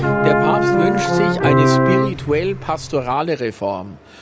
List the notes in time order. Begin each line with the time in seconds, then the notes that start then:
0.00 C#3 G#3 F4
0.69 G3
1.06 F3
1.38 C3 C4 E4 G4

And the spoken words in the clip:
Der Papst wünscht sich eine spirituell-pastorale Reform.